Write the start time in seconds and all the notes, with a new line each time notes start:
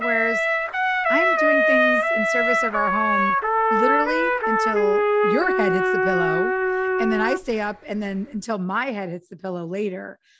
0.00 E5
0.73 F#5
1.04 E5
1.37 D#5
2.02 E5
2.73 C#5
3.42 A4
4.05 B4
4.42 A4
4.75 G#4
5.41 F#4